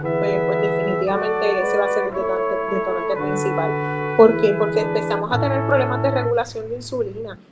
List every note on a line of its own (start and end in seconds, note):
0.00 1.05 E3
0.00 1.06 B3
0.00 1.06 G#4
0.00 1.06 E5
1.06 1.59 F#3
1.06 2.09 F#4
1.06 1.59 A4
1.06 2.11 D5
1.59 2.12 G#3
1.59 2.11 B4
2.09 3.15 E4
2.09 2.63 C#5
2.09 3.14 C#5
2.16 3.16 A3
2.66 4.22 A4
3.14 4.21 D3
3.14 4.22 F#4
3.14 5.25 B4
4.22 5.30 E3
4.22 4.73 E4
4.22 5.25 G#4
4.73 5.26 D4
5.25 6.36 A2
5.25 6.31 C#4
5.25 6.31 E4
5.25 6.36 A4